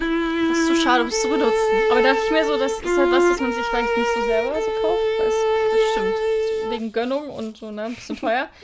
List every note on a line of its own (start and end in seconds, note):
0.00 1.10 E4
1.10 2.80 A4
2.84 3.37 F4
3.37 4.51 A#4
4.53 6.78 A4